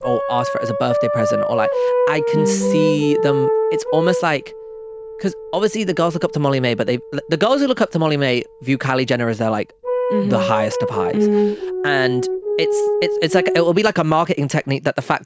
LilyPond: \new Staff \with { instrumentName = "horn" } { \time 4/4 \tempo 4 = 140 cis''2 d''4. cis''8 | b'4 ais'4 b'4 a'4~ | a'4 b'4 a'2~ | a'1~ |
a'1~ | a'2. b'4 | cis''4 b'8 a'8 gis'4 fis'4~ | fis'4 gis'2 fis'4 | }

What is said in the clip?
or ask for it as a birthday present or like I can Mm. see them. It's almost like because obviously the girls look up to Molly-Mae, but they the girls who look up to Molly-Mae view Kylie Jenner as their like the Mhm. highest of highs, Mhm. and it's it's it's like it will be like a marketing technique that the fact